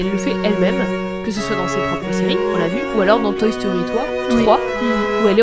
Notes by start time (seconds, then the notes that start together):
0.00 F#3 F#4 A#4 C#5
1.34 C#3 G#4 C#5 E5
2.00 F#3 F#4 A#4 C#5
2.35 G#3
2.68 A#3 C#4 F#4
3.36 B3 D#5
4.04 F#4 B4
4.39 A#3
4.67 G#3 E5
4.75 G#4